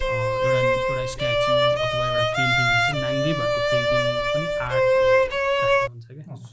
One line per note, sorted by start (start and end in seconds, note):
0.00 1.16 C5
1.18 1.76 D5
1.76 2.34 D#5
2.34 2.92 F5
2.92 4.69 D5
4.69 5.28 C5
5.30 5.87 C#5